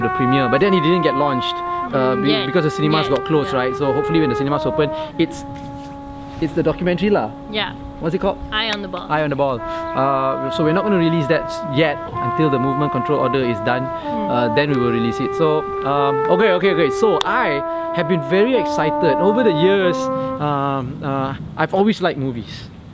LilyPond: \new Staff \with { instrumentName = "trombone" } { \time 4/4 \tempo 4 = 94 fis'4 f'2 g'4~ | g'2 gis'4 dis'4 | cis'1~ | cis'2. e'4~ |
e'2. f'4~ | f'4 e'4 d'4 g'4~ | g'4 a'4 g'4 e'4~ | e'4 d'2 c'4 | }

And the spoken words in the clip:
the premiere, but then it didn't get launched uh, Mm, be- because the cinemas Yet, got closed, yeah. right? So hopefully when the cinemas open, it's it's the documentary lah. Yeah, What's it called? eye on the ball. Eye on the ball. Uh, so we're not going to release that yet until the movement control order is done. Hmm. Uh, then we will release it. So um, okay, okay, okay. So I have been very excited over the years. Um, uh, I've always liked movies,